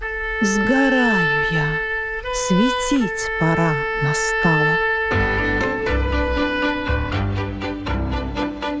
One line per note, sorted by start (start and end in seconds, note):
0.01 2.23 A4
2.23 2.98 B4
2.99 5.99 A4
6.01 7.12 B4